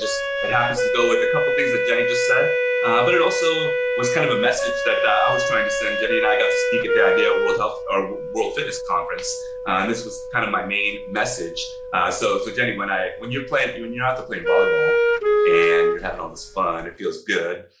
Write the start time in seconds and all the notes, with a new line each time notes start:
0.00 C#5
0.76 B4
4.57 C#5
6.07 B4
6.86 A#4
7.59 B4
14.43 A#4
15.21 G#4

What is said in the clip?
just it happens to go with a couple things that Jenny just said. Uh, but it also was kind of a message that uh, I was trying to send. Jenny and I got to speak at the IDEA World Health or World Fitness Conference, uh, and this was kind of my main message. Uh, so, so Jenny, when I when you're playing when you're out there playing volleyball and you're having all this fun, it feels good.